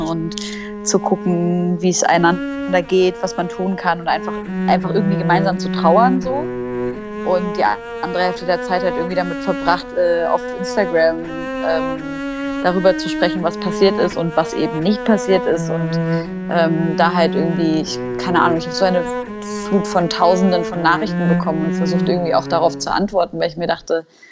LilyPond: \new Staff \with { instrumentName = "cello" } { \time 4/4 \tempo 4 = 84 gis2. cis'4 | ais4.~ ais16 gis8 fis8 e4 fis16~ | fis8. b,4 gis4 ais4 b16~ | b8. cis'4 b2 c'16~ |
c'8. cis'4 dis'4 gis4 ais16~ | ais8. b4 e4 fis4~ fis16~ | fis4 b,4 b4 gis4 | a4 dis8 f8 fis4 cis4 | }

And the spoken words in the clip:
und zu gucken, wie es einander geht, was man tun kann und einfach einfach irgendwie gemeinsam zu trauern so. Und die andere Hälfte der Zeit halt irgendwie damit verbracht, äh, auf Instagram ähm, darüber zu sprechen, was passiert ist und was eben nicht passiert ist. Und ähm, da halt irgendwie, ich, keine Ahnung, ich habe so eine Flut von Tausenden von Nachrichten bekommen und versucht mhm. irgendwie auch darauf zu antworten, weil ich mir dachte,